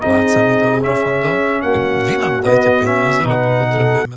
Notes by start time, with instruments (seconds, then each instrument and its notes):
0.00 tuba C4, trombone D#4, horn G#4, trumpet D#5
0.80 trombone C#4, tuba C#4, trumpet E5
1.61 tuba A#3, horn F#4, trumpet F#5
2.44 trombone B3, tuba B3, trumpet D#5
2.84 trombone C#4, trumpet E5
3.24 tuba B2, trombone D#4, horn B4, trumpet F#5
3.70 horn A4